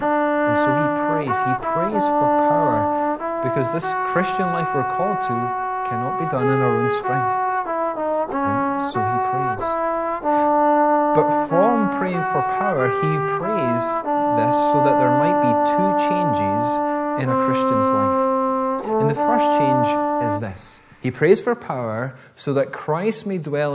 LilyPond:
\new Staff \with { instrumentName = "trombone" } { \time 4/4 \tempo 4 = 94 d'2 fis'8 e'8 d'4~ | d'4 e'4 fis'2~ | fis'2 gis'4 fis'4 | e'8 dis'8 cis'4 fis'4 e'4 |
d'2 cis'4 fis'4 | g'4 e'4 d'2~ | d'2. c'4~ | c'4. a8 d'2 | }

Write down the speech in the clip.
And so he prays. He prays for power because this Christian life we're called to cannot be done in our own strength. And so he prays. But from praying for power, he prays this so that there might be two changes in a Christian's life. And the first change is this He prays for power so that Christ may dwell